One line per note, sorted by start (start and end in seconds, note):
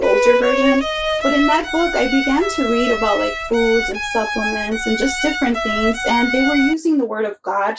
0.02 0.42 B4
0.42 0.81 C#5
0.81 1.20 D#5
1.20 1.61 E5
1.63 2.40 F#5
2.40 3.51 E5
3.53 3.93 F#5
3.94 4.71 G#5
4.71 5.51 F#5
5.54 5.94 E5
5.94 6.74 F#5